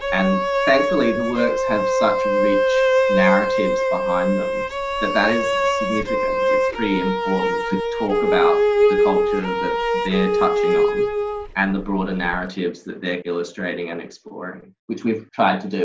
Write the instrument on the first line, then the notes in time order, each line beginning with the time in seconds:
violin
0.00 C#5
1.35 C5
4.70 C#5
6.05 C5
6.74 A#4
8.09 G#4
9.43 A#4
10.11 G#4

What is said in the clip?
And thankfully, the works have such rich narratives behind them that that is significant. It's pretty important to talk about the culture that they're touching on and the broader narratives that they're illustrating and exploring, which we've tried to do.